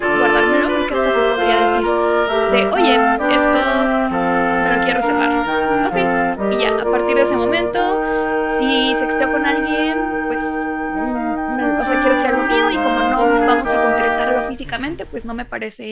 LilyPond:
<<
  \new Staff \with { instrumentName = "flute" } { \time 4/4 \tempo 4 = 132 d''2 e''4 f''4 | d''4 e''4 f''4 d''4 | e''4 f''2. | g''4 f''4 dis''4 d''4~ |
d''4 g''2.~ | g''1~ | g''8 f''8 g''2. | f''2 dis''2 | }
  \new Staff \with { instrumentName = "oboe" } { \time 4/4 a'4. b'8 c''2 | ais'2 a'4 g'4~ | g'4 a'2 ais'4~ | ais'4 a'4 ais'2~ |
ais'1~ | ais'1~ | ais'2 d''4 g'4 | c''4 ais'8 gis'8 g'2 | }
  \new Staff \with { instrumentName = "clarinet" } { \time 4/4 f'2 g'4 f'4~ | f'4 g'4 c'4 d'4 | c'2. d'4 | dis'8 d'8 c'4 g'4 f'4~ |
f'4 dis'2.~ | dis'1~ | dis'2 d'4 dis'4~ | dis'4 d'4 ais2 | }
  \new Staff \with { instrumentName = "bassoon" } { \time 4/4 d4 d'4 c'8 ais8 a4 | ais4 a8 g8 a4 b4 | c'4 f2 ais4 | dis4 f4 g8 a8 ais4 |
ais,4 dis2.~ | dis1 | dis'4. d'8 c'8 b8 c'8 ais8 | gis4 ais4 dis2 | }
>>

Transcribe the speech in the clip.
guardármelo, creo que hasta se podría decir de, oye, esto me lo quiero reservar. Ok. ujú. Y ya, a partir de ese momento, si sexteo con alguien, pues, mm, me- o sea, quiero que sea algo mío y como no vamos a concretarlo físicamente, pues no me parece